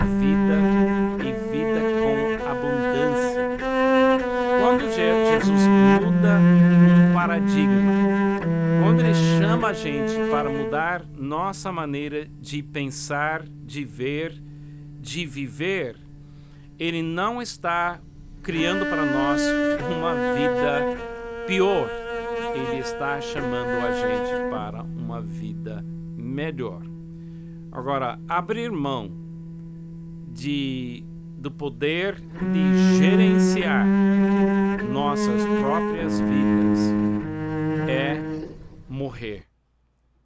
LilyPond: \new Staff \with { instrumentName = "cello" } { \time 4/4 \tempo 4 = 50 g4 a4 b4 c'8 b8 | a8 g8 f4 g4 e4 | a4 d2.~ | d2.~ d8 d'8~ |
d'8 b4 ais2 b8~ | b8 e2.~ e8~ | e2. fis4 | g4 gis4 gis,4 dis4 | }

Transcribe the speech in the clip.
vida e vida com abundância. Quando Je Jesus muda um paradigma, quando ele chama a gente para mudar nossa maneira de pensar, de ver, de viver, ele não está criando para nós uma vida pior ele está chamando a gente para uma vida melhor. Agora, abrir mão de, do poder de gerenciar nossas próprias vidas é morrer.